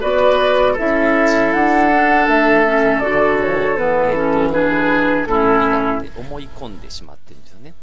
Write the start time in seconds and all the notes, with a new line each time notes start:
0.00 B3 F#4 B4 D5
0.73 E4 A4 E5
0.79 C#4
1.52 D4 F#5
1.93 D4
2.27 A3 E5
2.66 C#4
2.99 D3 F#4 D5
3.40 C#5
3.76 E3 B3 B4
4.13 C#4 A4
4.52 D4 G#4 B4
5.25 A2 C#4 E4 A4